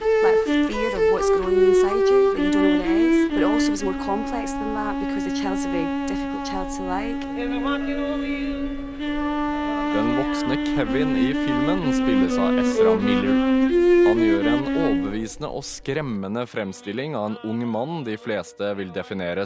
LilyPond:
\new Staff \with { instrumentName = "viola" } { \time 4/4 \tempo 4 = 127 a'4 d'8 b'8 a'8 g'8 fis'4 | g'4 d'4 e'4 d'4 | cis'1~ | cis'1~ |
cis'2. d'4~ | d'2. c'4 | d'4 c'4 b4 a8 b8 | c'4 f'4 e'8 d'8 cis'4 | }